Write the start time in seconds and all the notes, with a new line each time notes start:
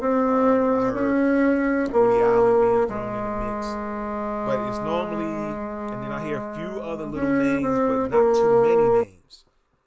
0.00 C4
0.93 C#4
1.92 A#3
2.88 G#3
7.13 C#4
7.61 C4
8.11 A#3